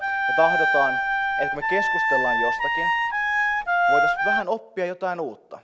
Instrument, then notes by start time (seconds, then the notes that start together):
clarinet
0.00 G5
1.60 A5
2.58 A#5
3.11 G#5
3.65 F5
4.15 G5